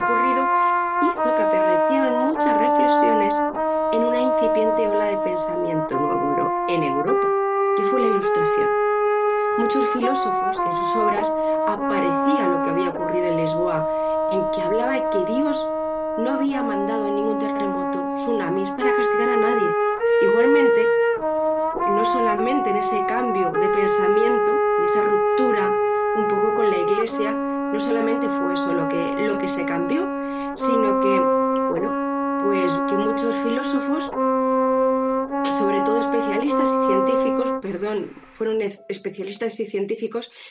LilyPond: \new Staff \with { instrumentName = "trombone" } { \time 4/4 \tempo 4 = 51 f'4 dis'4 d'4 dis'4~ | dis'4 f'4 g'4 gis'4~ | gis'8 fis'8 f'8 dis'8 cis'4 dis'4~ | dis'2 cis'2 |
gis'4 ais'4 dis'8 f'8 fis'4 | gis'2. cis'4~ | cis'2 c'4 cis'4~ | cis'4 c'4 cis'4 c'4 | }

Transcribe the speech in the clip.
ocurrido, hizo que aparecieran muchas reflexiones en una incipiente ola de pensamiento nuevo en Europa, que fue la Ilustración. Muchos filósofos en sus obras aparecía lo que había ocurrido en Lisboa, en que hablaba que Dios no había mandado ningún terremoto tsunamis para castigar a nadie. Igualmente, no solamente en ese cambio de pensamiento y esa ruptura un poco con la Iglesia, no solamente fue eso lo que, lo que se cambió, sino que, bueno, pues que muchos filósofos, sobre todo especialistas y científicos, perdón, fueron especialistas y científicos